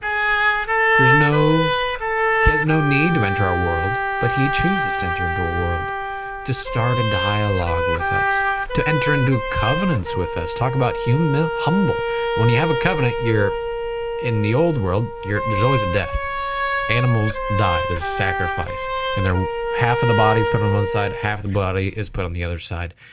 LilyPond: \new Staff \with { instrumentName = "oboe" } { \time 4/4 \tempo 4 = 90 gis'4 a'4 b'4 a'4 | g'1~ | g'2 c''4. b'8 | g'4 b'4 c''4 ais'4~ |
ais'1~ | ais'2. c''4 | cis''2 c''4 g'4 | c''4 ais'2. | }